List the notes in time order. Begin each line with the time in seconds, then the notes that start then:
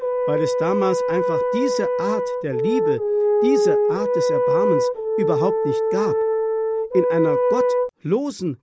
0.00 B4
2.50 A4
2.97 G#4
3.95 B4
4.95 A4
6.90 B4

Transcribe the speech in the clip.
weil es damals einfach diese Art der Liebe, diese Art des Erbarmens überhaupt nicht gab. In einer gottlosen